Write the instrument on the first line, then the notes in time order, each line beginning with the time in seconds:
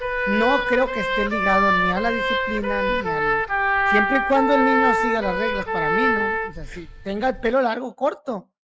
oboe
0.00 B4
0.86 C5
1.30 D5
1.95 C5
2.62 B4
3.04 A4
3.48 G4
4.34 A4
5.21 B4
5.66 A4